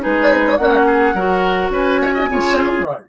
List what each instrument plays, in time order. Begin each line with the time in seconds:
0.00 bassoon G#3, clarinet D#4, oboe G#4, flute B4
0.56 bassoon A#3, clarinet C#4, oboe F#4, flute F#5
0.86 oboe G#4
1.14 bassoon F#3, clarinet F#4, oboe A#4
1.69 bassoon C#4, oboe B4
1.76 flute G#5
2.01 oboe C#5
2.14 oboe D#5
2.29 bassoon C#3, clarinet F4, oboe C#5
2.57 oboe G#4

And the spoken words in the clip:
Hey, go back. That- That doesn't sound right.